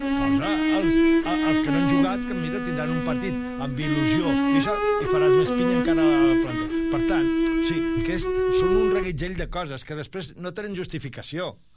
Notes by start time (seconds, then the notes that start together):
0.00 C#4
0.42 D#4
0.81 E4
1.25 D#4
1.65 C#4
2.06 B3
3.82 D#4
4.22 C#4
4.63 G#4
5.05 F#4
5.45 B3
5.84 E4
6.48 D#4
6.70 E4
8.22 F#4